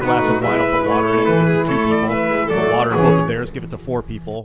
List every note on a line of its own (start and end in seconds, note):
0.00 0.21 B3
0.00 0.43 D#4
0.00 0.42 F#4
0.00 0.41 B4
0.21 0.42 A3
0.41 0.85 G#3
0.41 2.51 E4
0.41 1.04 B4
0.41 0.83 E5
0.85 1.26 A3
0.85 1.24 C#5
1.05 1.46 A4
1.24 1.69 E3
1.24 1.66 B4
1.46 1.66 G#4
1.66 2.29 A3
1.66 2.08 A4
1.66 1.87 C#5
1.90 2.08 D5
2.08 2.46 B4
2.08 2.49 E5
2.29 2.50 G#3
2.46 2.92 F#3
2.46 2.92 A3
2.46 2.87 A4
2.46 2.90 D5
2.91 3.36 E3
2.91 3.34 C#4
2.91 3.32 G#4
2.91 3.35 C#5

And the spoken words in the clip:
glass of wine. I'll put water in it and give it to two people. Put water in both of theirs. Give it to four people.